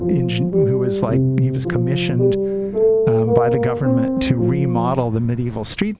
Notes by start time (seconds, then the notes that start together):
0.00 F3
0.52 G3
1.09 C3
1.64 F3
2.18 G3
2.73 A3
3.27 A#3
3.83 C4
4.38 F3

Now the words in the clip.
who was like, he was commissioned um, by the government to remodel the medieval street